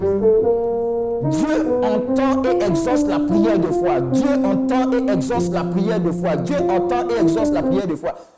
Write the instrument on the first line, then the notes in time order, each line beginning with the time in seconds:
tuba
0.00 G3
0.21 A3
0.43 A#3
1.23 D#4
1.66 B3
2.07 C4
2.46 F4
2.67 E4
2.88 D4
3.29 E4
3.70 F4
4.09 C4
5.34 F3
6.58 F4
7.17 E4
7.38 D4
7.62 C4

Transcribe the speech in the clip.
Dieu entend et exauce la prière de foi. Dieu entend et exauce la prière de foi. Dieu entend et exauce la prière de foi. Dieu entend et exauce la prière de foi.